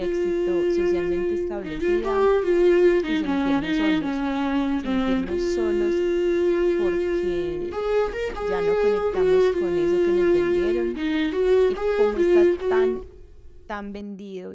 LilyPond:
\new Staff \with { instrumentName = "viola" } { \time 4/4 \tempo 4 = 148 f'1 | dis'8 f'8 g'4 f'4. dis'8 | cis'4 dis'4 cis'2 | c'4 f'2.~ |
f'2. gis'4 | ais'8 gis'2 fis'4 f'8~ | f'2. dis'4 | fis'4 gis'4 f'4 fis'4 | }